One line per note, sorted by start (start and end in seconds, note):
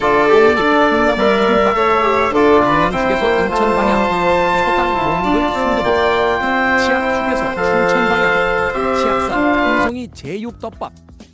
0.00 0.56 D3
0.00 0.28 F4
0.00 0.56 A4
0.00 1.15 D5
0.28 0.56 G4
0.56 1.15 D4
0.56 1.14 A4
0.56 1.74 D5
1.15 1.74 G3
1.15 1.74 A#4
1.15 2.35 E5
1.74 2.30 A3
1.74 2.01 A4
1.74 2.32 C#5
2.01 2.30 G4
2.30 2.88 D4
2.30 2.92 F4
2.30 2.61 A4
2.30 2.92 D5
2.65 2.90 B4
2.90 3.19 C4
2.90 3.47 E4
2.90 5.23 C5
2.90 3.50 G5
3.19 3.48 A#3
3.47 3.79 A3
3.47 6.97 F4
3.47 5.84 A5
3.79 4.08 G3
4.09 4.67 F3
4.67 4.94 F4
4.94 5.23 E4
5.23 5.53 D4
5.23 6.39 D5
5.53 5.83 C4
5.83 6.39 A#3
5.83 7.56 G5
6.39 7.55 C4
6.39 9.61 C5
6.97 7.55 E4
7.55 8.72 F3
7.55 8.73 A4
7.55 8.73 F5
8.73 9.31 C4
8.73 9.31 G4
8.73 9.30 E5
9.30 9.89 D4
9.30 9.89 F4
9.30 9.89 F5
9.61 9.89 B4